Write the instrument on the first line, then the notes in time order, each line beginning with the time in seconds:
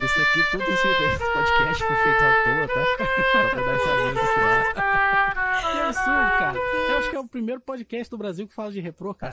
oboe
0.00 D5
0.59 C5
1.19 A#4
1.79 A4
2.68 B4
2.98 C5
3.56 B4
4.14 A4
4.76 G4
5.35 F#4
5.62 E4
5.94 F#4
6.54 B4